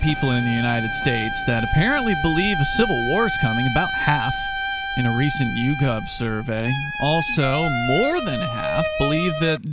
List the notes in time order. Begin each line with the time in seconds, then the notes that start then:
0.00 G5
6.63 G#5
7.39 F5
8.14 D#5